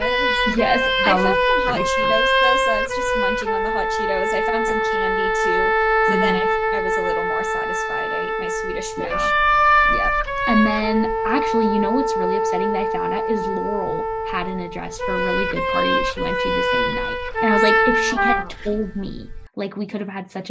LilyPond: \new Staff \with { instrumentName = "oboe" } { \time 4/4 \tempo 4 = 104 b'4 c''4 b'4 c''4~ | c''4 b'4 a'2~ | a'1~ | a'2.~ a'8. d''16~ |
d''4.~ d''16 cis''4 a'4~ a'16~ | a'1~ | a'2 b'4 c''4 | b'2 a'4. g'8 | }